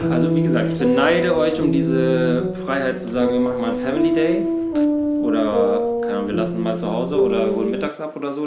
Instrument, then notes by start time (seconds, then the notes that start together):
tuba
0.00 E3
0.79 B3
1.59 E3
2.38 F#3
3.18 B3
3.94 E4
4.72 D4
5.52 A#3
6.32 F3
7.13 G3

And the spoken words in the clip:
Also wie gesagt, ich beneide euch um diese Freiheit zu sagen, wir machen mal einen Family Day oder keine Ahnung, wir lassen mal zu Hause oder holen mittags ab oder so.